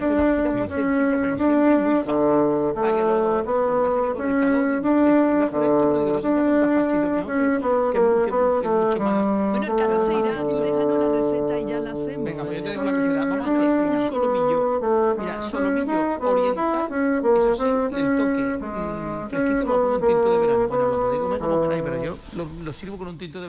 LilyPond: \new Staff \with { instrumentName = "bassoon" } { \time 4/4 \tempo 4 = 87 d'4 cis'4 d'4 d4 | a4 b4 cis'4 d'4 | d4 d'4. cis'8 b8 ais8 | b8 a8 g4 a4 d4~ |
d2~ d8 cis'4 d'8~ | d'8 b4 a8 gis8 cis'8 dis'8 b8 | e'8 cis'8 ais8 c'8 cis'4 gis4 | cis'8 b8 ais4 b4 e4 | }